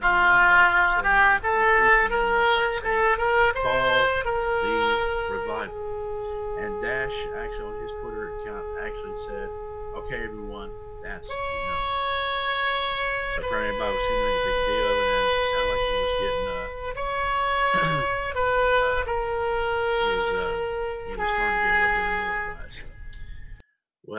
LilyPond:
\new Staff \with { instrumentName = "oboe" } { \time 4/4 \tempo 4 = 85 f'4. g'8 a'4 ais'4 | a'8 ais'8 c''4 ais'2 | gis'1~ | gis'1 |
cis''2. b'4~ | b'1 | cis''2 b'4 ais'4~ | ais'2 gis'2 | }